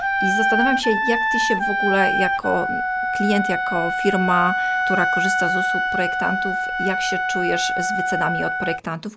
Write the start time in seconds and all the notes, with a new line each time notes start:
0.00 G5
0.82 A5
1.59 G5
2.42 F#5